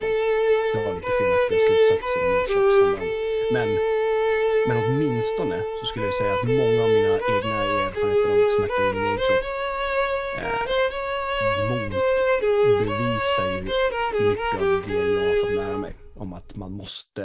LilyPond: \new Staff \with { instrumentName = "violin" } { \time 4/4 \tempo 4 = 121 a'2 b'4 a'4 | b'4 g'4 a'2~ | a'1 | b'4 a'4. b'8 cis''4 |
gis'4. b'8 ais'8 c''8 cis''4~ | cis''4 ais'8 c''8 cis''2 | c''4 gis'4 cis''4. c''8 | ais'8 gis'8 ais'8 g'8 gis'2 | }